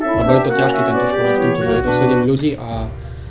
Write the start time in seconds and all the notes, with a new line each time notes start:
0.00 C#4 E4 A4 E5
0.23 B3 D4 G4
0.44 A#3 F#5
0.50 C#4 F#4
0.71 E5
0.93 B3 D5
1.12 G3 B3 G4
1.37 E3 C#5
1.60 F#3 A#3 F#4
1.84 B2 D4 B4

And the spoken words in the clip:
lebo je to ťažký tento šport aj v tomto, že je to 7 ľudí a